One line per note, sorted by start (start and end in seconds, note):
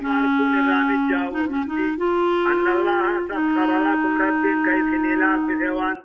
0.00 1.31 C#4
1.31 1.47 D#4
1.48 1.65 C#4
1.66 1.97 D#4
1.97 3.30 F4
3.30 5.95 D#4